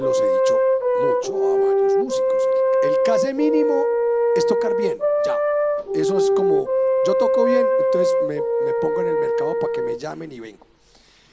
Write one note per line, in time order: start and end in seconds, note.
0.00 0.81 C5
0.81 1.22 B4
1.24 2.07 G4
2.08 3.33 C5
3.37 4.99 A#4
4.99 5.83 D5
5.86 6.65 G4
6.65 8.32 C5
8.35 10.02 A#4